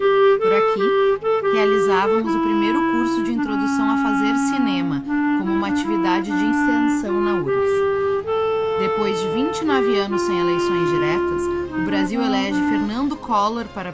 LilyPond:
\new Staff \with { instrumentName = "clarinet" } { \time 4/4 \tempo 4 = 149 g'4 a'4 g'4 a'8 g'8~ | g'4 a'8 e'2~ e'8~ | e'16 d'16 cis'2.~ cis'8~ | cis'8 d'4 e'8 d'8 e'4 d'8~ |
d'4. f'4 g'4.~ | g'8 a'2.~ a'8 | g'4 f'2.~ | f'4 dis'8 d'8 c'4 d'4 | }